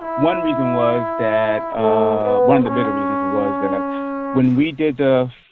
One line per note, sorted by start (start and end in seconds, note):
0.00 1.76 E4
1.76 2.20 A3
2.21 2.65 B3
2.67 4.43 C#4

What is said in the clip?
one reason was that uh, one of the bigger reasons was that when we did the